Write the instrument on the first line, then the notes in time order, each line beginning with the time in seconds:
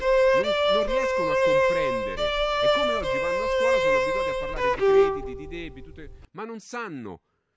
violin
0.00 C5
0.43 D5
0.87 C5
2.16 D5
3.02 C5
4.56 B4
4.79 G4